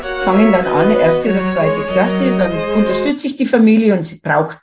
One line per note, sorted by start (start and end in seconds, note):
0.00 0.62 A#3
0.00 1.57 F#4
0.00 0.62 C#5
0.00 0.32 F#5
0.32 0.63 E5
0.62 1.25 B3
0.62 1.23 B4
0.62 1.25 D#5
1.23 1.56 F#3
1.23 2.48 C#5
1.23 1.87 C#5
1.57 1.88 G#3
1.57 1.88 G#4
1.87 2.51 F#3
1.87 2.50 A#4
1.87 3.10 D#5
2.50 3.10 G#3
2.50 2.81 G#4
2.50 3.10 C5
2.81 3.10 F#4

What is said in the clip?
fangen dann an, erste oder zweite Klasse, dann unterstütze ich die Familie und sie braucht,